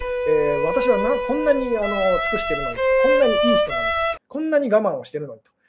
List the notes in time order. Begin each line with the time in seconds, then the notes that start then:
0.00 B4
1.82 E5
2.76 C5
3.21 D5
3.69 E5